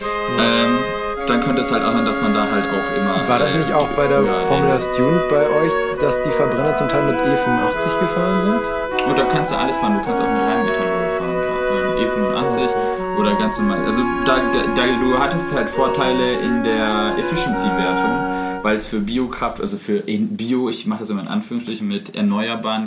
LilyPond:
<<
  \new Staff \with { instrumentName = "flute" } { \time 4/4 \tempo 4 = 103 dis''2 f''2~ | f''2.~ f''16 fis''8.~ | fis''16 dis''4 cis''4 dis''4 e''8.~ | e''16 fis''4 e''2 fis''8.~ |
fis''16 gis''4 fis''4 e''4 dis''8.~ | dis''4~ dis''16 fis''4 ais''4 gis''8.~ | gis''2. ais''4 | gis''4.~ gis''16 fis''2~ fis''16 | }
  \new Staff \with { instrumentName = "oboe" } { \time 4/4 c''2 cis''2~ | cis''1~ | cis''16 b'4 cis''4 b'4.~ b'16~ | b'1~ |
b'4~ b'16 cis''2 b'8.~ | b'4~ b'16 cis''2~ cis''8.~ | cis''1~ | cis''4. b'8 ais'2 | }
  \new Staff \with { instrumentName = "clarinet" } { \time 4/4 gis'1~ | gis'2.~ gis'16 fis'8.~ | fis'2.~ fis'16 b8 e'16~ | e'8. dis'8 gis'2 fis'8.~ |
fis'16 e'4 cis'4 fis'4.~ fis'16~ | fis'2.~ fis'16 f'8.~ | f'2. fis'4~ | fis'8 dis'8 f'4 cis'2 | }
  \new Staff \with { instrumentName = "bassoon" } { \time 4/4 gis2 cis'2~ | cis'2~ cis'8. b8 ais8.~ | ais16 b4 ais4 b8 ais8 gis8.~ | gis16 b4 e4 e'4 dis'8.~ |
dis'16 e'4 ais2 b8.~ | b4~ b16 ais4 fis4 cis'8.~ | cis'2. ais8 fis8 | cis'4 cis4 fis2 | }
>>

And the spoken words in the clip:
Ähm, dann könnte es halt auch sein, dass man da halt auch immer. War das äh, nicht auch bei der Formula den- Student bei euch, dass die Verbrenner zum Teil mit E85 gefahren sind? Und da kannst du alles fahren. Du kannst auch mit reinem Ethanol fahren. kann- äh, E85 Ah, okay. oder ganz normal. Also da, da du hattest halt Vorteile in der Efficiency-Wertung, weil es für Biokraft, also für Bio, ich mache das immer in Anführungsstrichen mit erneuerbaren